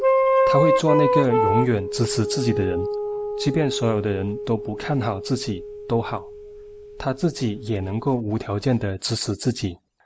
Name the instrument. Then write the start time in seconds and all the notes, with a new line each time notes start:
saxophone
0.00 C5
0.85 B4
1.27 A4
1.66 G#4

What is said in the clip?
他会做那个永远支持自己的人，即便所有的人都不看好自己都好，他自己也能够无条件的支持自己，